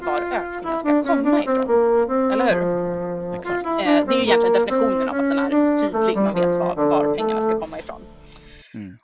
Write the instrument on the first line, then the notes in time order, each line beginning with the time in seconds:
bassoon
0.00 F4
0.63 E4
0.83 D4
1.03 C#4
1.23 D4
1.45 C4
1.67 A#3
2.07 C4
2.48 F3
3.44 F4
3.63 E4
3.84 D4
4.07 C4
4.25 A#3
4.68 C4
5.09 C#4
5.49 D4
5.92 A3
6.14 G3
6.33 F3
6.75 D3
7.17 A3